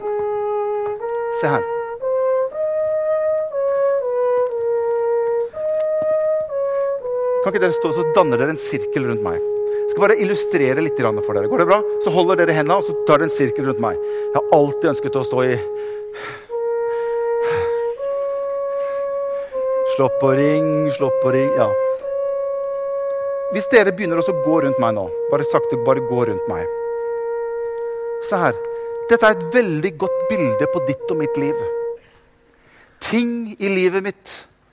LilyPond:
\new Staff \with { instrumentName = "horn" } { \time 4/4 \tempo 4 = 60 gis'4 ais'4 c''8 dis''4 cis''8 | b'8 ais'4 dis''4 cis''8 b'8 ais'8~ | ais'8 gis'2.~ gis'8~ | gis'1~ |
gis'8 ais'4. cis''4. c''8 | cis''4 c''4 cis''2 | c''4 ais'2.~ | ais'2 c''4 ais'4 | }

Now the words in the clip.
Se her. Kan ikke dere stå så danner dere en sirkel rundt meg? Jeg skal bare illustrere litt for dere. Går det bra? Så holder dere hendene og så tar dere en sirkel rundt meg. Jeg har alltid ønsket å stå i Slått på ring, slopp på ring Ja. Hvis dere begynner å gå rundt meg nå, bare sakte, bare gå rundt meg Se her. Dette er et veldig godt bilde på ditt og mitt liv. Ting i livet mitt.